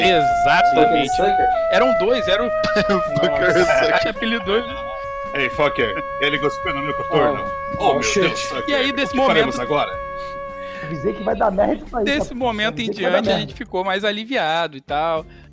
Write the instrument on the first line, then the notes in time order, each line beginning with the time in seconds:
flute
0.00 F5
1.06 F#5
1.54 E5
2.07 D#5
3.08 E5
4.14 C#5